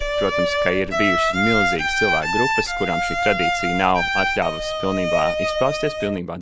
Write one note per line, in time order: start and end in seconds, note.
0.00 0.87 D5
0.91 1.33 E5
1.33 1.77 F5
1.78 2.22 G5
2.22 2.66 A5
2.66 3.94 F5
3.94 4.38 G5
4.42 6.18 D#5